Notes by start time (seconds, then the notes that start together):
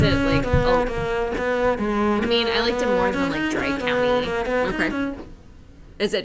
0.00 C#4
0.43 B3
0.87 A#3
1.37 B3
1.78 G#3
2.24 A#3
2.69 B3
3.13 C#4
3.31 D#4
3.60 C#4
3.80 B3
4.23 A#3
4.45 B3
4.70 D#4
4.90 C#4